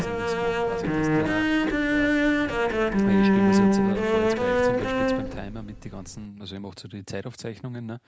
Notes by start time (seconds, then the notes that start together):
0.00 A#3
0.86 D#3
1.26 D#4
1.70 D4
2.49 A#3
2.71 A3
2.92 G3
3.95 A3
4.36 B3
4.84 C4